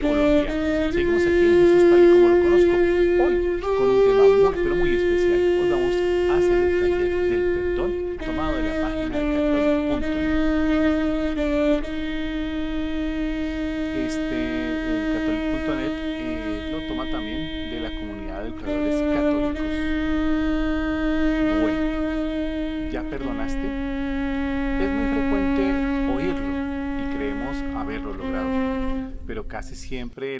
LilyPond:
\new Staff \with { instrumentName = "viola" } { \time 4/4 \tempo 4 = 66 d'8 dis'8 f'2. | g'4 f'2.~ | f'4 dis'4 d'4 dis'4~ | dis'8 d'8 dis'2.~ |
dis'1~ | dis'8 d'4 dis'2~ dis'8~ | dis'4. cis'2~ cis'8~ | cis'2. c'4 | }